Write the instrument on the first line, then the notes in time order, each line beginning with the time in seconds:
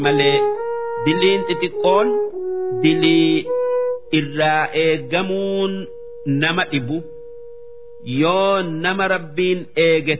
horn
0.01 G#4
0.55 A#4
1.73 G#4
2.32 F#4
3.45 B4
4.01 A#4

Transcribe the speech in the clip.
malee diliin xixiqqoon dilii irraa eeggamuun nama dhibu. yoo nama rabbiin eege